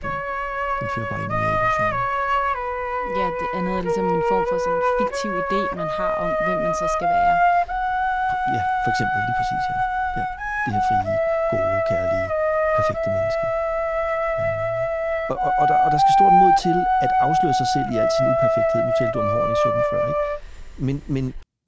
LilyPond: \new Staff \with { instrumentName = "flute" } { \time 4/4 \tempo 4 = 94 cis''2 dis''4 cis''4 | b'2 ais'4 b'4 | cis''4 dis''2 f''4 | fis''1~ |
fis''16 gis''8 fis''8 e''2 dis''8.~ | dis''16 e''2.~ e''8. | fis''4 g''4 fis''2 | e''2 d''2 | }